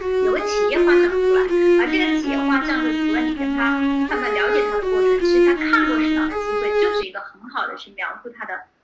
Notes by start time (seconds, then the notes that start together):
0.00 F#4
0.38 G#4
0.74 F4
1.10 F#4
1.49 F4
1.85 D#4
2.23 C#4
2.61 D#4
3.36 C#4
4.08 G#4
4.82 F#4
5.20 F4
5.56 D#4
6.30 G#4